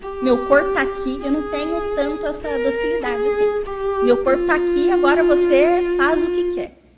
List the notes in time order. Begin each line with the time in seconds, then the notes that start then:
0.02 G4
1.20 G#4
2.44 A#4
3.02 G#4
3.66 G4
4.24 F4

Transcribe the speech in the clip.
meu corpo está aqui, eu não tenho tanto essa docilidade assim. Meu corpo está aqui, agora você faz o que quer.